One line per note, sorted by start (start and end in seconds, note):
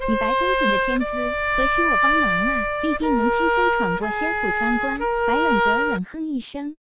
0.00 1.00 C5
1.00 3.00 D5
3.01 4.01 A#4
4.01 5.00 G#4
5.00 5.99 A#4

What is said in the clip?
以白公子的天资，何须我帮忙啊？必定能轻松闯过仙府三关。”白冷泽冷哼一声。